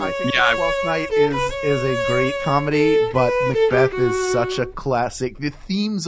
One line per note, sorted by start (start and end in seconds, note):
0.00 1.10 C#5
1.10 1.30 A4
1.32 1.49 B4
1.49 2.70 C#5
2.71 3.11 A4
3.14 3.54 B4
3.54 3.71 A4
3.71 3.91 G4
3.91 4.72 F#4